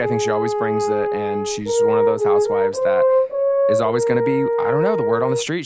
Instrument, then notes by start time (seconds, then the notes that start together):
horn
0.00 G#4
1.65 A#4
2.17 G#4
2.45 A#4
2.73 C5
3.30 C#5
3.83 A#4